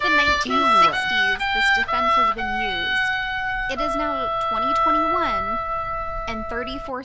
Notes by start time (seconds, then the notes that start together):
0.00 D5
0.49 E5
0.92 F#5
1.39 G5
1.87 E5
2.37 F#5
3.76 E5